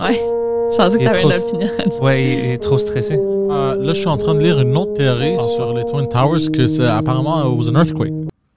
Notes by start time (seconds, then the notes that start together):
0.03 A#3
2.58 G#3
3.08 G3
4.12 G#3
5.19 A#3
6.19 D#3